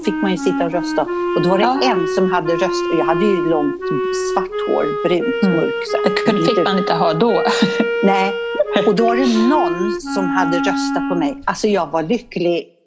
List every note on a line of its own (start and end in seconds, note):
0.00 0.34 D#4
0.34 0.69 C#4
0.69 1.04 D#4
1.04 1.72 F4
1.72 2.41 F#4
2.42 3.78 F4
3.78 4.47 F#4
4.48 5.17 G#4
5.17 5.86 A#4
5.86 7.24 G#4
7.25 8.63 A#4
8.63 8.95 G#4
8.95 9.29 F#4
9.31 10.00 F4
10.01 11.39 C#4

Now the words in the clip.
fick man ju sitta och rösta. Och då var det ja. en som hade röst, jag hade ju långt svart hår, brunt, mm. mörk. Så. Det kunde, fick man inte ha då. Nej, och då var det någon som hade röstat på mig. Alltså jag var lycklig.